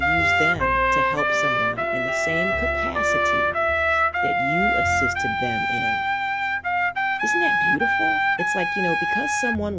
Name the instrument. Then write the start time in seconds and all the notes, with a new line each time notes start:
trumpet
0.00 F5
0.59 C5
1.16 D5
1.76 E5
2.94 D5
3.54 E5
4.13 F5
5.15 G5
6.63 F5
6.95 G5
7.19 G#5
7.79 G5
8.37 G#5